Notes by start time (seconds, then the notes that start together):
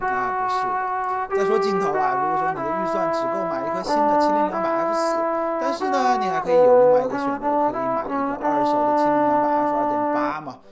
0.01 F#4
1.30 G4
1.93 F#4
2.56 E4
3.87 D4
4.51 E4
5.80 F#4
6.44 B3
7.11 C#4
7.40 D4
7.72 E4
8.08 C#4
8.41 D4